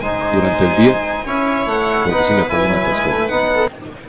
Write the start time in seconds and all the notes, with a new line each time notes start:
0.00 G#3 D#4 C5 G#5
1.25 C#4 E4 C#5
1.66 A3 F#5
2.07 B3 D#4 B4
2.48 E3 E4 G#5
2.67 F#3
2.90 G#3
3.08 A3
3.28 B3 D#4 F#5
3.54 A4